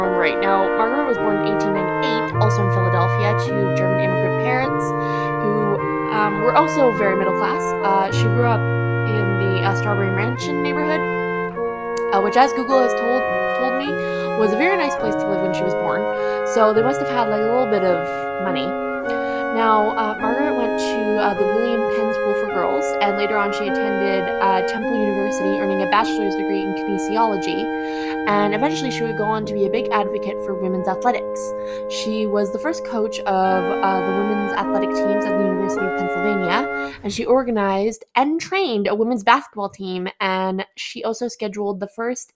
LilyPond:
<<
  \new Staff \with { instrumentName = "trumpet" } { \time 4/4 \tempo 4 = 52 ais'4. c''8 d''4 dis''4 | d''4 c''2 ais'4~ | ais'4 c''4 cis''4 dis''4 | gis''4 fis''4. f''4.~ |
f''8 fis''4 gis''2 f''8~ | f''8 g''4 gis''4 g''4.~ | g''4. gis''2~ gis''8~ | gis''4 g''4 dis''4 f''4 | }
  \new Staff \with { instrumentName = "horn" } { \time 4/4 f'4 g'8 a'8 ais'4. a'8 | ais'2 a'4 f'4~ | f'4 a'4 ais'4 c''4 | cis''4. c''4 cis''4.~ |
cis''4. gis'4 c''4 cis''8~ | cis''4. c''4 ais'4.~ | ais'4. c''2~ c''8~ | c''4 ais'4 gis'2 | }
  \new Staff \with { instrumentName = "trombone" } { \time 4/4 d'4 dis'4 f'4 dis'4 | f'4 g'8 dis'8 c'8 f'16 dis'16 cis'4~ | cis'4 f'2 fis'4 | gis'8 fis'16 f'16 dis'4 gis'2~ |
gis'8 cis'4 dis'4 gis'4.~ | gis'8 ais'4 dis'2~ dis'8~ | dis'1~ | dis'4 cis'4 dis'4 cis'4 | }
  \new Staff \with { instrumentName = "tuba" } { \time 4/4 ais4 dis4 ais,4 c4 | d4 dis4 f4 ais,4~ | ais,4 f4 ais4 gis8 fis8 | f8 fis8 dis8 gis4 cis4 cis'8 |
c'8 ais4 c'4 gis4 cis'8~ | cis'8 c'8 ais8 c'8 d'8 dis'4.~ | dis'8 dis4 gis2~ gis8~ | gis4 ais4 c'4 cis'4 | }
>>